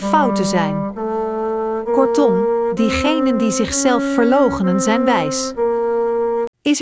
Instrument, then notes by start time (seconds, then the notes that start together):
bassoon
0.00 G3
0.95 A3
1.84 A#3
2.75 C4
3.68 C#4
4.62 C4
5.56 A#3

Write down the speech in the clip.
fouten zijn. Kortom, diegenen die zichzelf verloochenen zijn wijs. Is